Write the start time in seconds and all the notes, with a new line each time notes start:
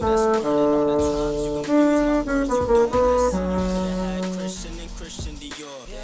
0.00 A3
0.41 D3
1.66 D4
2.25 C#4
2.48 B3
2.67 A#3
2.90 B3
3.31 F#3